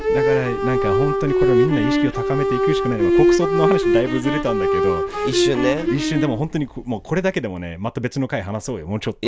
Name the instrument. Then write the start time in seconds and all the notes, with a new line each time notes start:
viola
0.00 A4
0.44 G4
1.27 F#4
1.69 D4
2.13 G4
2.98 F4
3.40 G4
3.82 F4
4.06 D#4
4.23 D4
4.45 G4
5.12 G#4
5.32 F4
5.55 D4
5.77 D#4
5.85 F4
5.97 D#4